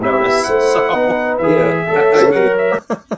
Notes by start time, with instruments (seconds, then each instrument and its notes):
0.00 tuba C4, trombone E4, horn G4, trumpet E5
0.22 tuba B3
0.43 tuba A3, horn C5, trumpet F#5
0.89 tuba B3, trombone D#4, horn B4
1.37 tuba E3, trombone G#4, trumpet E5
1.87 tuba A3, trombone A4, horn C#5
2.31 tuba F#3, trombone A#4, trumpet F#5
2.57 trumpet E5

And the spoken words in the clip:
notice. So yeah, I, I mean,